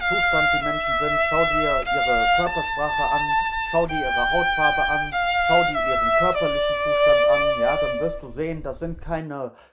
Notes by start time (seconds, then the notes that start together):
0.00 F5
0.61 E5
1.85 F5
2.46 A5
3.88 G5
5.12 F5
5.74 E5
6.34 D5